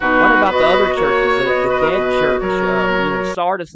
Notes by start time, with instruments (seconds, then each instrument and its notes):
0.00 bassoon B2, clarinet D#4, oboe F#4, flute B4
0.46 bassoon B3, clarinet F#4, oboe B4, flute D#5
0.95 bassoon A#3, oboe C#5, flute C#5
1.44 bassoon B3, flute D#5
1.69 oboe B4
1.81 oboe A#4
1.91 bassoon B2, oboe B4
2.40 bassoon F#3, oboe A#4, flute C#5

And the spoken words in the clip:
what about the other churches, the the dead church, um, you know, Sardis